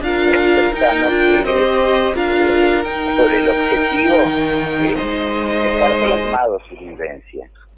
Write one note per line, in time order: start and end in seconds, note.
0.00 0.71 D4
0.00 0.73 F4
0.00 1.45 A#4
0.00 0.74 F5
0.73 1.08 D#4
0.73 1.07 D#4
0.73 1.44 G5
1.07 1.43 D4
1.07 1.43 F4
1.43 2.14 C4
1.43 2.14 G4
1.43 2.15 C5
1.43 2.15 D#5
2.14 2.84 D4
2.14 2.83 F4
2.14 4.96 A#4
2.14 2.84 F5
2.83 6.36 D#4
2.83 4.25 D#4
2.83 4.95 G5
4.25 4.95 D#3
4.95 6.37 G#3
4.95 6.37 C5
4.95 6.36 D#5